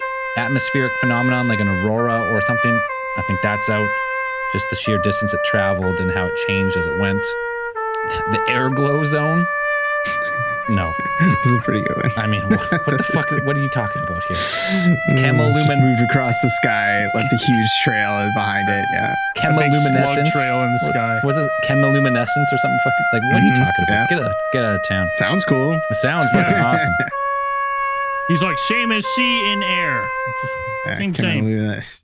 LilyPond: \new Staff \with { instrumentName = "trumpet" } { \time 4/4 \tempo 4 = 62 c''2 d''4 c''4~ | c''4 d''4 ais'2 | a'4 d''2 cis''4 | d''2. e''4 |
f''2 g''2 | f''2 dis''4 f''4 | g''4 dis''2 f''4 | cis''2 c''2 | }